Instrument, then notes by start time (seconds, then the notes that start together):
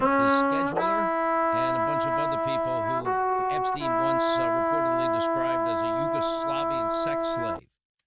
trombone
0.00 C#4
0.77 E4
3.04 F#4
3.80 E4